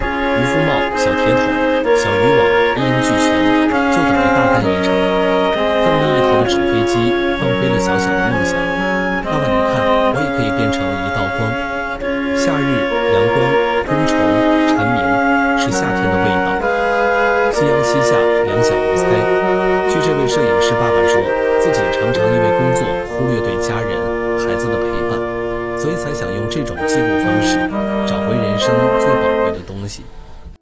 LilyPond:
<<
  \new Staff \with { instrumentName = "clarinet" } { \time 4/4 \tempo 4 = 65 cis''4 c''4 cis''4 dis''4 | f''4 dis''2 cis''4~ | cis''8 fis''8 gis''4 dis''4 f''4~ | f''4 cis''2 dis''4 |
f''4 fis''4 f''4 d''4 | dis''2 d''4 c''4~ | c''4 d''2.~ | d''4 g''4 dis''2 | }
  \new Staff \with { instrumentName = "flute" } { \time 4/4 gis'2 ais'4 gis'4~ | gis'4 ais'4 gis'8 fis'8 f'4 | ais'4 gis'2.~ | gis'2 ais'4 gis'4~ |
gis'4 ais'4 b'4 ais'4~ | ais'1 | a'4 ais'2.~ | ais'2. c''4 | }
  \new Staff \with { instrumentName = "cello" } { \time 4/4 f'4 dis'4 f'4 dis'4 | cis'8 c'8 cis'4 c'4 cis'4~ | cis'2 c'4 cis'4~ | cis'4 f'2 dis'4 |
cis'2 gis'4 f'4 | fis'2 f'4 g'4 | f'1~ | f'4 dis'4 ais4 c'4 | }
  \new Staff \with { instrumentName = "bassoon" } { \time 4/4 cis'4 c'4 ais4 c'4 | cis'4 fis4 gis4 cis4 | fis4 f8 fis8 gis4 cis4~ | cis4 cis'4 ais4 c'4 |
cis'4 fis4 gis4 ais4 | dis8 f8 fis8 gis8 ais4 dis4 | f4 ais,2.~ | ais,4 dis8 f8 g4 a4 | }
>>